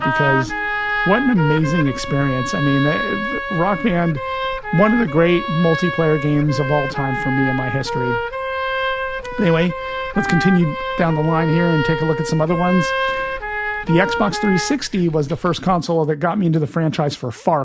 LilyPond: \new Staff \with { instrumentName = "oboe" } { \time 4/4 \tempo 4 = 130 dis'4 gis'2 ais'8 c''8 | cis''1~ | cis''4 c''4 gis'4 cis''4~ | cis''2 c''4 gis'4~ |
gis'4 ais'4 c''2 | b'4 c''4 g'4 c''4 | ais'2. c''4~ | c''4 gis'4 ais'4 gis'4 | }